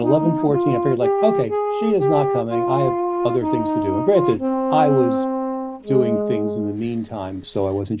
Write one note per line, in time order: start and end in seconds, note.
0.00 0.48 D#4
0.49 0.97 F4
0.97 1.45 G4
1.45 1.94 G#4
1.94 2.43 G4
2.45 3.38 F4
3.38 4.11 D#4
4.11 4.35 F4
4.35 5.80 C4
5.80 6.77 G#3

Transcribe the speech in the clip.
11:14, mm-hmm. I figured like, okay, she is not coming. I have other things to do. And granted, I was doing things in the meantime. So I wasn't